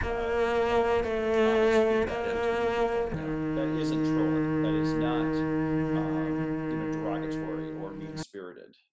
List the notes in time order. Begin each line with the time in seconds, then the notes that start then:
0.01 A#3
1.03 A3
2.08 A#3
3.12 D#3